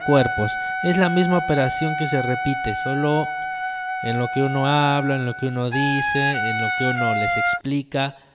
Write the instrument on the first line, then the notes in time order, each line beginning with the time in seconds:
trumpet
0.00 F#5
5.71 G#5
6.34 F#5
6.96 F5